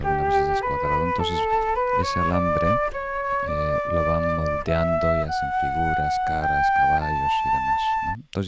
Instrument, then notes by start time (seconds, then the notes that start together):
flute
0.03 G4
0.61 B4
1.18 A4
1.75 B4
2.02 C#5
2.32 D5
2.92 C#5
3.47 D5
4.67 E5
5.26 F#5
6.41 G5
7.00 A5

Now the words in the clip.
algunas veces es cuadrado. Entonces ese alambre eh, lo van moldeando y hacen figuras, caras, caballos y demás. Entonces